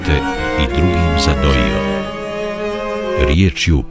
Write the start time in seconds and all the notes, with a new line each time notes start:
0.00 A#3 C#4 A#4 F#5
0.36 D#4 C5
0.66 G#3 F4 C#5 F5
1.04 C#4
1.35 G3 A#4 E5
1.70 D#5
2.03 G#3 G#4
2.71 C5
3.03 F#4